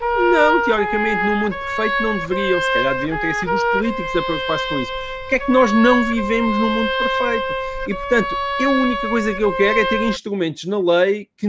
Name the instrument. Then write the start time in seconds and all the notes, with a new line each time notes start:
oboe
0.00 A#4
0.76 G#4
1.50 C#5
2.30 C5
3.09 G#4
3.46 A#4
3.83 C5
5.39 C#5
6.16 C5
7.90 C#5
9.41 C5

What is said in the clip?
Não, teoricamente, num mundo perfeito não deveriam. Se calhar deviam ter sido os políticos a preocupar-se com isso. O que é que nós não vivemos num mundo perfeito? E, portanto, eu, a única coisa que eu quero é ter instrumentos na lei que